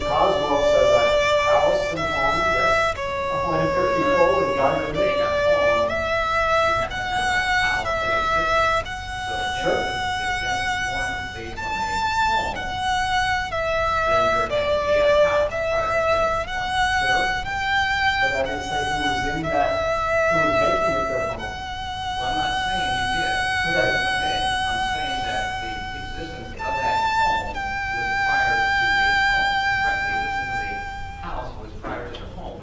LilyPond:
\new Staff \with { instrumentName = "violin" } { \time 4/4 \tempo 4 = 61 d''2 e''4 cis''4~ | cis''4 d''4 e''4 fis''4 | e''4 fis''2~ fis''8. a''16~ | a''8. fis''4 e''4 d''4 e''16~ |
e''8. fis''4 g''4 fis''4 e''16~ | e''4.~ e''16 fis''2~ fis''16~ | fis''2. a''4 | g''1 | }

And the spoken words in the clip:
cosmos has a house and home, yes. A home for there's a- people in God's order to image. make a home, you have to have a house pre-existing. So if Sure. Genesis, if Genesis one is based on a home, then there had to be a house prior to Genesis one. Sure. But I didn't say who was in that, who was making it their home. Well, I'm not saying you did. Okay. Okay, I'm saying that the existence of that home was prior to the home. The existence of the house was prior to the home,